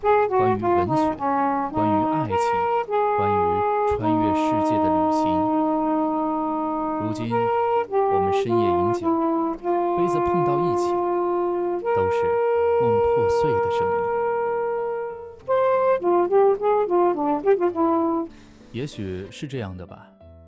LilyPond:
\new Staff \with { instrumentName = "saxophone" } { \time 4/4 \tempo 4 = 105 gis'8 fis'8 f'8 dis'8 cis'4 dis'4 | ais'4 gis'2 dis'4~ | dis'1~ | dis'8. ais'4 g'4 f'4 e'16~ |
e'8. f'2.~ f'16~ | f'8. ais'2.~ ais'16~ | ais'2. c''4 | f'8 g'8 gis'8 f'8 d'8 g'16 f'16 e'4 | }